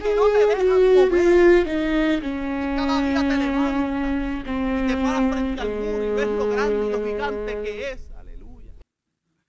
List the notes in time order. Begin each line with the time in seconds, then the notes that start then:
0.00 G#4
0.56 F#4
1.10 F4
1.65 D#4
2.21 C#4
4.45 C4
5.59 G#3